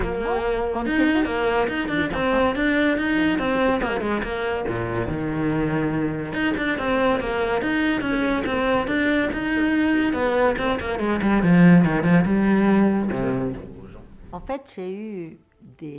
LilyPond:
\new Staff \with { instrumentName = "cello" } { \time 4/4 \tempo 4 = 142 ais2 dis'4 ais4 | dis'8 d'8 c'4 d'4 dis'4 | c'4 ais8 gis8 ais4 ais,4 | dis2. dis'8 d'8 |
c'4 ais4 dis'4 cis'4 | c'4 d'4 dis'2 | b4 c'8 ais8 gis8 g8 f4 | dis8 f8 g2 c4 | }